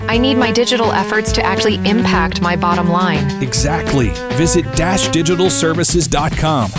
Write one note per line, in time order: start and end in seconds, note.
0.00 0.57 A3
0.57 1.14 G#3
1.14 1.72 A3
1.73 2.30 F#3
2.31 3.46 G3
3.46 4.03 A3
4.04 4.62 B3
4.64 5.19 C4
5.19 5.76 C#4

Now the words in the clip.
I need my digital efforts to actually impact my bottom line. Exactly. Visit dashdigitalservices.com.